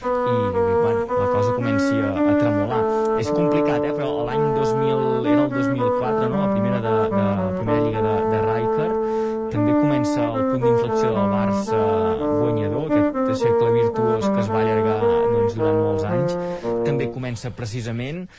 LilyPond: \new Staff \with { instrumentName = "bassoon" } { \time 4/4 \tempo 4 = 112 b4 ais4 b4 cis'4 | d'4 a4 d2 | a4.~ a16 d'8 cis'8 b8 a8 g16~ | g8. a8 g8 fis8 d8 a4~ a16~ |
a4.~ a16 d'4. c'8 ais16~ | ais16 a8 g4 a4 d4~ d16 | d'8 c'8 ais4 a8 g8 a4 | ais4 dis4 f4 ais,4 | }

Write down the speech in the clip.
i bueno, la cosa comenci a, a tremolar és complicat, eh, però l'any 2000 era el 2004, no? la primera de, de la primera lliga de, de Rijkaard també comença el punt d'inflexió del Barça guanyador, aquest cercle virtuós que es va allargar doncs, durant molts anys. També comença precisament